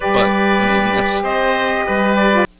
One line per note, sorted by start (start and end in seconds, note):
0.00 1.23 G3
0.00 2.31 G4
0.00 1.23 B4
0.00 1.22 D5
1.23 1.85 C4
1.23 1.85 C5
1.23 2.15 D#5
1.86 2.45 G3
1.86 2.45 B4
2.15 2.45 D5
2.31 2.45 F4